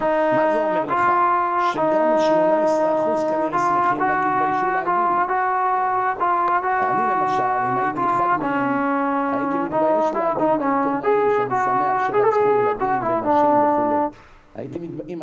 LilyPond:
\new Staff \with { instrumentName = "trombone" } { \time 4/4 \tempo 4 = 136 dis'2 f'2 | dis'1 | f'4 fis'2 f'4 | fis'2 f'4 fis'4~ |
fis'2 f'4 cis'4~ | cis'2 dis'4 e'8 dis'8 | cis'4 gis'4 fis'4. gis'16 a'16 | gis'4 fis'8 e'8 d'2 | }